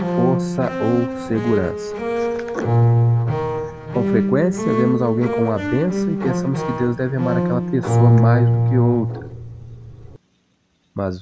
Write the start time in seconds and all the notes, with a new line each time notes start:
0.00 F3
0.68 C4
1.33 G#3
1.97 A#3
2.64 A#2
3.28 D#3
3.93 G3
4.57 A3
5.24 A#3
5.56 D4
5.89 G3
6.24 F3
6.55 D#3
7.19 F3
7.85 A#2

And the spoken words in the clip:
força ou segurança. Com frequência, vemos alguém com uma benção e pensamos que Deus deve amar aquela pessoa mais do que outra. Mas